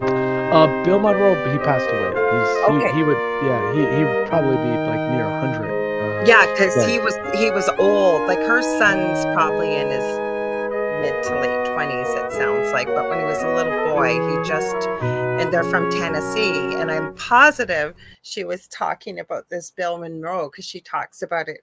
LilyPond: <<
  \new Staff \with { instrumentName = "trumpet" } { \time 4/4 \tempo 4 = 112 c''2 d''4 dis''4 | f''8. dis''16 d''2 dis''4 | g''2~ g''8 dis''4.~ | dis''4. f''8 fis''8 gis''4.~ |
gis''8 g''4 gis''2~ gis''8 | dis''2. e''4 | fis''8 e''8 dis''4 cis''2 | b'4 cis''4 ais'2 | }
  \new Staff \with { instrumentName = "horn" } { \time 4/4 g'2 d''4 c''4~ | c''4 ais'2.~ | ais'2~ ais'8 c''4.~ | c''4. cis''4 b'8 ais'4 |
b'8 cis''4 b'2~ b'8~ | b'1 | cis''4. b'4. ais'4 | fis'4 gis'4 fis'2 | }
  \new Staff \with { instrumentName = "trombone" } { \time 4/4 dis'2 g'2 | f'2. ais4 | dis'2.~ dis'8 gis'8~ | gis'2~ gis'8 f'4 dis'8~ |
dis'1 | gis'4 fis'2 gis'4 | fis'4. gis'16 a'16 gis'4 fis'8 e'8 | dis'4 cis'2. | }
  \new Staff \with { instrumentName = "tuba" } { \time 4/4 c4 c'4 b4 c'8 ais8 | a4 ais4. gis8 g4 | dis2~ dis8 gis4.~ | gis4. cis'4 d'4 dis'8~ |
dis'8 dis4 gis2~ gis8~ | gis8 ais8 b4. ais8 gis4 | ais4 b4 e4 fis4 | b,4 f4 fis2 | }
>>